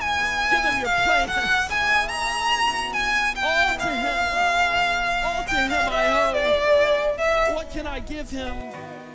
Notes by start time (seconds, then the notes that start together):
0.00 G#5
0.84 F5
1.27 F#5
1.69 G#5
2.08 A#5
2.92 G#5
3.35 G5
3.79 F5
5.47 G5
5.69 F5
5.91 E5
6.33 D5
7.17 E5